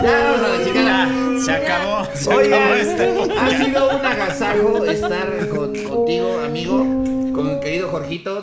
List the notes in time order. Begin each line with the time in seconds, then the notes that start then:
0.00 A#3
0.73 C4
1.48 C#4
2.25 G#3
2.96 A#3
3.38 C4
3.72 C#4
4.47 G#3
5.91 A#3
6.69 C4
7.43 C#4